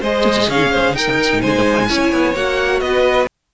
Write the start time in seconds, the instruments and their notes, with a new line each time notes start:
0.00 cello G#3, viola G#4, violin C5 D#5
0.48 cello C#4, violin C#5 F5
0.71 violin C5
0.93 cello D#4, viola D#4, violin A#4 G5
1.41 cello G#3, violin C5 G#5
1.88 cello C#4, viola E4, violin C#5
2.11 cello B3
2.34 cello A#3, viola F#4, violin F#5
2.79 cello B3, violin B4 D#5